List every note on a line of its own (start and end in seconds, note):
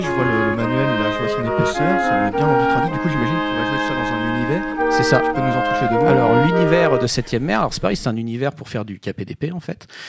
0.00 0.58 C#3
0.00 0.57 F4
0.00 0.57 G#4
0.00 0.59 C#5
0.57 1.74 G#3
0.57 1.15 D#4
0.57 1.44 C5
0.57 1.72 D#5
1.15 1.43 G#4
1.43 1.72 F#4
1.43 1.73 A#4
1.72 2.00 C#4
1.72 2.01 F4
1.72 2.31 G#4
1.72 2.30 F5
2.00 2.29 C4
2.00 2.30 D#4
2.32 2.89 A#3
2.32 2.87 C#4
2.32 2.87 A#4
2.32 2.90 G5
2.87 4.76 G#3
2.87 5.89 D#4
2.87 4.74 C5
2.87 4.76 G#5
4.76 5.34 A#3
4.76 5.33 G4
4.76 5.33 G5
5.33 5.91 G#3
5.33 5.91 C5
5.33 6.48 F5
5.91 6.47 A#3
5.91 6.49 D4
5.91 7.06 A#4
6.47 7.05 D#3
6.47 7.07 G4
6.47 7.08 D#5